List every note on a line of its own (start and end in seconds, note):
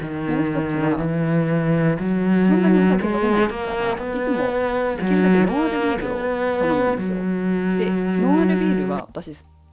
0.00 0.97 D#3
0.97 1.97 E3
1.99 2.99 F#3
3.00 3.50 G#3
3.50 3.97 A#3
3.97 4.97 B3
5.00 5.47 F#3
5.47 5.97 A#3
6.01 6.97 B3
6.97 8.97 F#3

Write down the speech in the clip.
もう一つはそんなにお酒飲めないからいつもできるだけノンアルビールを頼むんですよ。でノンアルビールは私好